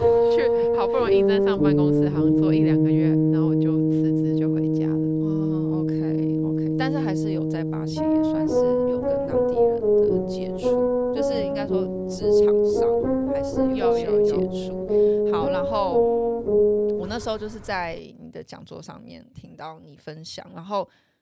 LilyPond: \new Staff \with { instrumentName = "tuba" } { \time 4/4 \tempo 4 = 113 ais2 g4 d4 | dis1~ | dis1~ | dis2. dis'4 |
b4 cis'8 b8 ais8 gis8 fis4 | b4 cis'4 fis4 gis4 | ais8 c'8 cis'8 c'8 ais8 gis8 fis4 | gis4 cis'4 ais4 gis4 | }